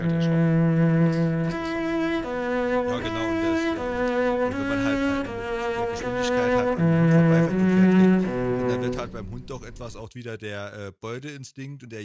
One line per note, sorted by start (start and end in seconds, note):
0.00 1.50 E3
1.50 2.23 E4
2.23 2.98 B3
3.02 3.76 E4
3.76 4.51 B3
4.52 5.25 C#4
5.25 6.00 A#3
6.02 6.77 B3
6.77 7.49 E3
7.49 8.24 F#3
8.25 9.00 B2